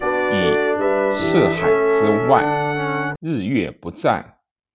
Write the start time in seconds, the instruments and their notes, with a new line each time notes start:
0.00 tuba B3, trombone D4, horn F#4, trumpet D5
0.41 tuba A3
0.78 tuba G3, horn B4, trumpet E5
1.19 tuba E3, horn G4
1.54 trombone C#4, horn A4
1.62 tuba A3
2.34 tuba D3, trombone D4, trumpet F#5
2.75 trombone C#4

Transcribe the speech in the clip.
以四海之外，日月不在。